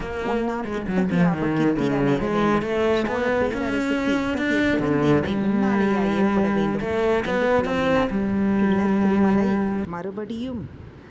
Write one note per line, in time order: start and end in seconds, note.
0.00 0.63 A#3
0.64 0.86 G#3
0.87 1.09 F#3
1.10 1.32 F3
1.32 1.76 D#3
1.76 2.20 C#3
2.20 2.62 G#3
2.62 3.05 A3
3.07 3.51 B3
3.53 4.37 C#4
4.37 4.79 D4
4.79 5.23 D3
5.26 6.79 G3
6.80 7.24 A3
7.25 7.64 B3
7.64 8.08 C4
8.10 9.85 G3